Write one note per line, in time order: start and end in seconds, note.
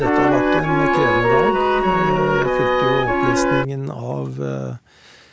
0.00 0.62 D4
0.00 0.62 F#4
0.00 0.30 A4
0.00 0.31 F#5
0.31 0.61 B4
0.31 1.22 G#5
0.62 0.91 C#4
0.62 1.25 F4
0.62 1.53 C#5
0.91 1.21 B3
1.21 1.51 A#3
1.21 3.04 F#4
1.21 2.43 A#5
1.53 1.83 G#3
1.53 1.82 B4
1.82 2.41 F#3
1.82 2.12 C#5
2.14 2.44 A#4
2.41 3.01 B3
2.41 3.06 D#5
2.41 3.65 G#5
3.04 3.65 C#4
3.04 3.64 F4
3.04 3.35 C#5
3.35 3.65 B4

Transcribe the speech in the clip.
Dette har vært en krevende dag. Eh, jeg fulgte jo opplesningen av eh,